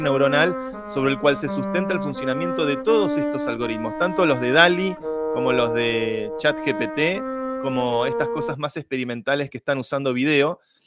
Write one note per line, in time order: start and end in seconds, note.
0.00 0.71 C4
0.72 1.43 G#3
1.45 2.13 G3
2.13 2.84 C4
2.85 3.56 D4
3.59 5.00 D#4
5.00 6.43 D#3
6.44 7.13 D#4
7.13 7.85 C4
7.87 8.54 A#3